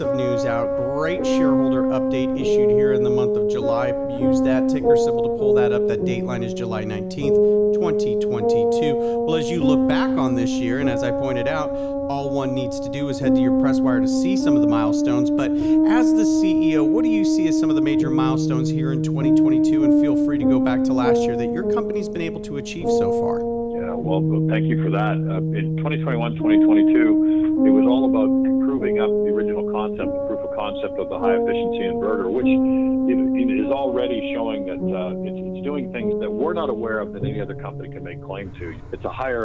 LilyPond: \new Staff \with { instrumentName = "tuba" } { \time 4/4 \tempo 4 = 50 cis'4 c'4 gis4 cis'8 c'8 | ais8 gis8 fis4 gis4 ais4 | c'4 cis'2 c'4 | d'4 dis'2 dis4 |
dis'8 d'8 c'8 ais8 gis4 ais4 | dis2 dis'4 c'4 | gis4 cis'4 ais4 c'4 | cis'4 fis4 gis4 cis4 | }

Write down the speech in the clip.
of news out. Great shareholder update issued here in the month of July use that ticker symbol to pull that up. That date line is July 19th. 2022. Well, as you look back on this year, and as I pointed out, all one needs to do is head to your press wire to see some of the milestones. But as the CEO, what do you see as some of the major milestones here in 2022? And feel free to go back to last year that your company's been able to achieve so far. Yeah, well, thank you for that. Uh, in 2021, 2022, it was all about proving up the original concept, the proof of concept of the high efficiency inverter, which is already showing that uh, it's it's doing things that we're not aware of that any other company can make claim to. It's a higher